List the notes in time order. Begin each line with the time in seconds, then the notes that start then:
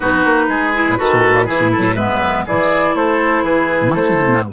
0.00 B3 D#4 F#4 B4
0.24 A#3
0.48 G#3 G#4
0.74 E4
0.97 D#3 F#4 A4
1.46 E3 E4 G#4
1.72 F#3 A4
1.95 G#3 B3 B4 E5
2.46 E3 E4 G#4 D5
2.94 A3 A4 C5
3.42 E3 G#4 B4
3.93 A3 A4 C5